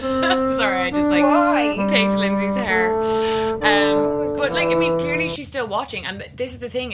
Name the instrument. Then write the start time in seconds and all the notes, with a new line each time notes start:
bassoon
0.00 C4
0.90 D4
1.75 G3
2.67 A3
3.59 D3
4.47 E3